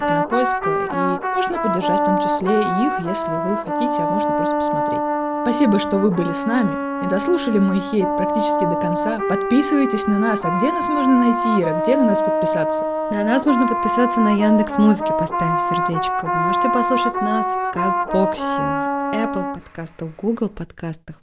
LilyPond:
\new Staff \with { instrumentName = "trombone" } { \time 4/4 \tempo 4 = 98 d'8 fis'8 g'8 cis'8 fis'8 e'8 d'4 | fis'4 e'4 d'2~ | d'2 cis'2~ | cis'4 d'2 g'4~ |
g'4 f'2 dis'4~ | dis'2 f'4. dis'8 | cis'8 dis'8 f'4 fis'8 f'4. | fis'4 f'8 dis'8 cis'2 | }